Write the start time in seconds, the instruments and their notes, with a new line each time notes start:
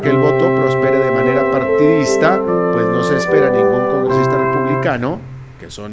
0.00 tuba C3, trombone C4, horn G4, trumpet E5
0.81 tuba C4
1.23 tuba B3
1.65 tuba A3, horn A4
2.04 tuba G3
2.45 tuba F3, trumpet D5
3.24 tuba G3, trombone B3, horn G4
4.08 tuba C3, trombone E4, trumpet C5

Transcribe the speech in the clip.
que el voto prospere de manera partidista, pues no se espera ningún congresista republicano, que son